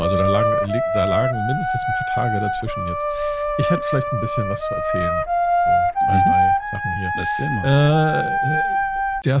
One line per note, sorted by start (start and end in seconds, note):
0.00 0.66 D5
0.68 1.32 E5
1.32 2.63 F#5
2.65 4.59 D5
4.59 5.24 D#5
5.25 5.91 F5
5.94 6.58 G5
6.58 7.90 G#5
7.91 9.22 G5